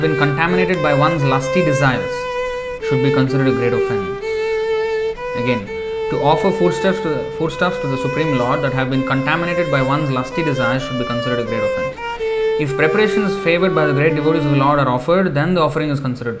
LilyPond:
\new Staff \with { instrumentName = "violin" } { \time 4/4 \tempo 4 = 128 g'4 a'8 c''4 b'8 c''4 | b'2 a'4 g'4~ | g'4 a'2 b'4 | a'1 |
b'2. c''4~ | c''2 b'8 c''8 d''4~ | d''8 c''4 ais'8 a'4 g'4~ | g'4 fis'4 d'2 | }